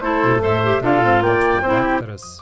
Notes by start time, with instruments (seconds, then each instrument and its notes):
0.00 bassoon A3, clarinet E4, oboe A4, flute C5
0.40 clarinet A4, oboe C5, flute E5
0.63 clarinet G4
0.82 bassoon D4, clarinet F4, oboe A4, flute F5
1.03 bassoon C4
1.20 bassoon A#3, oboe D5, flute G5
1.61 bassoon C4, clarinet E4, oboe C5
1.81 oboe G4